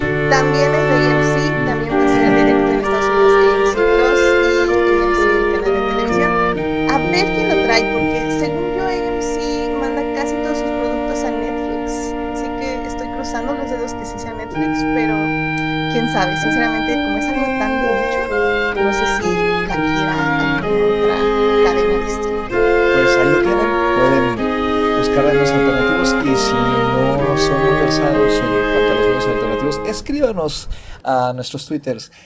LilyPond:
<<
  \new Staff \with { instrumentName = "oboe" } { \time 4/4 \tempo 4 = 64 a'2 g'4 d''4 | f''4 d''4 dis''8 d''8 g''4~ | g''4 f''2.~ | f''2.~ f''8 g''8~ |
g''2.~ g''8 f''8 | g''8 gis''8 g''8 f''8 dis''2 | f''4 cis''4 dis''4 f''4 | dis''4 cis''4 c''2 | }
  \new Staff \with { instrumentName = "violin" } { \time 4/4 fis'2 d'4 ais'4 | c''4 ais'2.~ | ais'1~ | ais'1~ |
ais'2~ ais'8 c''4. | ais'8 gis'8 ais'4 gis'2 | c''4 ais'4 gis'2 | ais'4 g'4 gis'2 | }
  \new Staff \with { instrumentName = "viola" } { \time 4/4 d'2 ais4 g'4 | f'2 ais4 dis'4~ | dis'4 d'2.~ | d'2.~ d'8 dis'8~ |
dis'1~ | dis'4. cis'8 c'2 | f'2 dis'4 cis'8 c'8 | ais4 dis'2. | }
  \new Staff \with { instrumentName = "tuba" } { \time 4/4 d2 g2 | a4 ais8 gis8 g8 f8 dis8 f8 | g8 dis8 ais2.~ | ais2.~ ais8 dis8~ |
dis4. dis'8 d'8 c'8 ais8 gis8 | g8 f8 dis4 gis2 | a4 ais4 c'4 cis'4 | g4 dis4 gis2 | }
>>